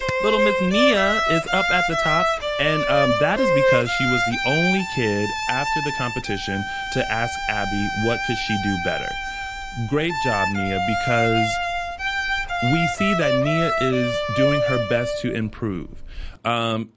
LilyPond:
\new Staff \with { instrumentName = "violin" } { \time 4/4 \tempo 4 = 125 c''4. d''8 e''4 f''4 | e''4 d''2 c''4 | f''4 g''4 a''2~ | a''4 g''2.~ |
g''1~ | g''4 a''4 f''2~ | f''4 g''4 f''4 e''8 d''8 | e''4 d''2. | }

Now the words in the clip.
little Miss Nia is up at the top, and um, that is because she was the only kid after the competition to ask Abby what could she do better. Great job, Nia, because we see that Nia is doing her best to improve, um,